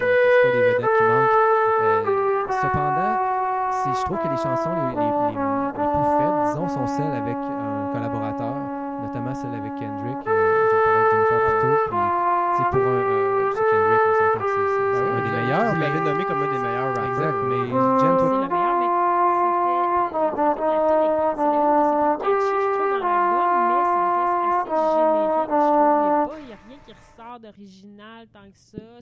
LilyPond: \new Staff \with { instrumentName = "trombone" } { \time 4/4 \tempo 4 = 73 b'4 a'4. g'8 fis'4~ | fis'4 e'4 d'8 cis'8 d'4 | cis'1~ | cis'8 a'2 f'4 g'8~ |
g'8 a'4 g'2~ g'8~ | g'4. c'4 f'4.~ | f'8 dis'16 d'16 dis'4 d'4 g'4 | f'2 dis'4 d'4 | }